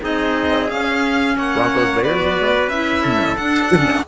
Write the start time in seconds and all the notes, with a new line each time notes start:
0.00 C4 D#4 G#4 D#5
0.68 C#4 F5
1.36 A#3 C#5 F#5
2.03 B3 F#4 B4 D5
2.68 C#4 E4 E5
3.02 A4
3.37 D4 F#5
3.72 C#4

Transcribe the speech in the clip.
Uh, Broncos Bears. Anybody? No. no.